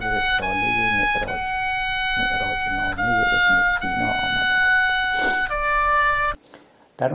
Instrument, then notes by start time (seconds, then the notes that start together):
oboe
0.00 F#5
0.41 G#5
1.27 F#5
2.97 F5
3.80 F#5
5.49 D5